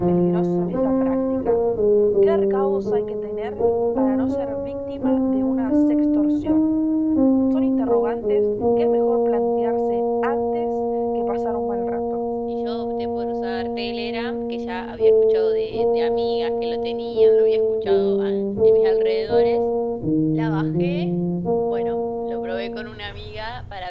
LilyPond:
\new Staff \with { instrumentName = "tuba" } { \time 4/4 \tempo 4 = 84 f4 c'4 ais8 gis8 g4 | gis4 ais8 c'8 cis'4 c'4 | d'4 dis'4 c'4 ais8 gis8 | ais1~ |
ais1~ | ais4 a4 ais2 | a4 g4 a4 ais4 | dis4 f4 ais2 | }